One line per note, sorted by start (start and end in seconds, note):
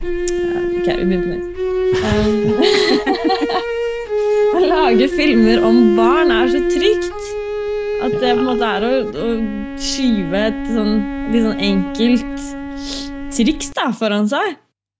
0.02 1.54 F4
1.54 2.04 F#4
2.04 3.05 G#4
3.05 4.06 A#4
4.06 4.57 G#4
4.59 5.08 F#4
5.08 7.10 F4
7.10 9.14 G#4
9.15 13.72 C#4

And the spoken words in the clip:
Ok, vi begynner på nytt. Um, å lage filmer om barn er så trygt. At det på en måte er å, å skyve et sånn litt sånn enkelt triks da, foran seg.